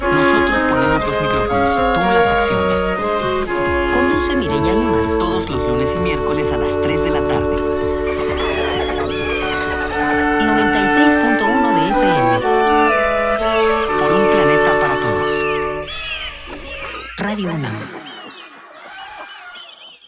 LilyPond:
<<
  \new Staff \with { instrumentName = "flute" } { \time 4/4 \tempo 4 = 121 cis''4 dis''2 f''4~ | f''4 dis''2 cis''4~ | cis''2. d''4~ | d''1~ |
d''1 | fis''2~ fis''8 g''8 a''4 | g''4 fis''4 e''4. d''8~ | d''1 | }
  \new Staff \with { instrumentName = "oboe" } { \time 4/4 gis'4. ais'8 c''4 cis''4~ | cis''2 c''4 gis'4~ | gis'4 a'2.~ | a'1~ |
a'2. fis'4 | a'1 | b'8 cis''8 d''2 cis''4 | a'1 | }
  \new Staff \with { instrumentName = "clarinet" } { \time 4/4 f'4 dis'4 gis'2 | ais'2 gis'8 fis'8 f'4~ | f'4 e'2 fis'4~ | fis'1~ |
fis'1 | d'2. e'4 | d'8 e'8 fis'8 d'8 b'4 a'4 | fis'1 | }
  \new Staff \with { instrumentName = "bassoon" } { \time 4/4 cis'4 c'4 gis4 cis'8 c'8 | ais8 gis8 fis4 gis4 cis4~ | cis4 a2 d4~ | d1~ |
d1~ | d2 d'4 cis'4 | b4 a4 gis4 a4 | d1 | }
>>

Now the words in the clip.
Nosotros ponemos los micrófonos, tú las acciones. Conduce Mireya Imas. Todos los lunes y miércoles a las 3 de la tarde. 96.1 de FM. Por un planeta para todos. Radio UNAM.